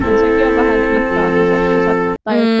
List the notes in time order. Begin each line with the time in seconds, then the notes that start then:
0.00 A3 C4 E4 A4
1.09 F3 A4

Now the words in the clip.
Mutta sekin on vähän, enemmän. mitkä on isot kisat. Tai Mm.